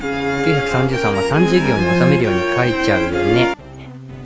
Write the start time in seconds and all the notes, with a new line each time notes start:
0.00 C#3 C#4 G#4 F5
0.46 C#4
0.69 C4
0.85 A#3 A#4
0.92 G5
1.14 A#5
1.33 G#3 C4 G#4 G#5
1.56 G3 A#4
1.75 F3 F4 C5
2.21 A#3 C#5 G5
2.67 C4 E4 C5
2.91 C#4
3.11 F4 G#4 F5
3.34 A#4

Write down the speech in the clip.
?933 は30行に収めるように書いちゃうよね。